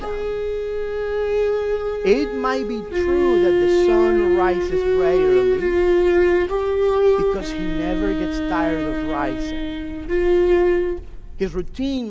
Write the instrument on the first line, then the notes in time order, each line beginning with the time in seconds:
viola
0.00 G#4
2.91 F4
4.69 F#4
5.58 F4
6.48 G4
7.40 D#4
10.07 F4